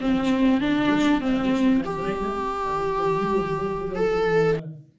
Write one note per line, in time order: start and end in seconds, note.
0.00 0.60 C4
0.60 1.20 D4
1.20 1.81 C4
1.85 3.95 G4
3.95 4.56 A4